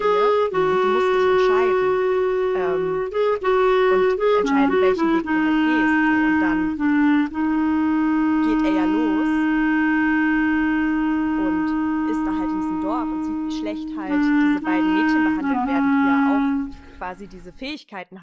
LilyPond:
\new Staff \with { instrumentName = "clarinet" } { \time 4/4 \tempo 4 = 115 gis'4 fis'2.~ | fis'2 gis'8 fis'4. | gis'8 cis'8 fis'8 e'8 dis'2~ | dis'4 d'4 dis'2~ |
dis'1~ | dis'1~ | dis'2. d'4 | dis'4. cis'16 b16 cis'2 | }